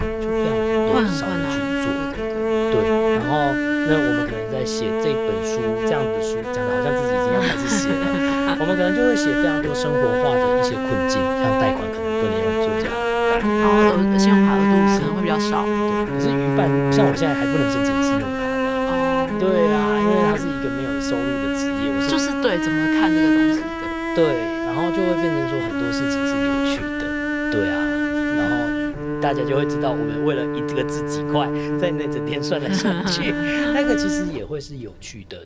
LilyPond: \new Staff \with { instrumentName = "cello" } { \time 4/4 \tempo 4 = 56 a4 cis'4 a4 d'4 | a2 b4 cis'4 | d'4 b4 c'4 a4 | ais8 gis8 g4 gis4 cis4 |
cis'4 c'4 gis4 cis'4~ | cis'4 dis'4 e'2 | cis'4 d'2 d4~ | d2. d'4 | }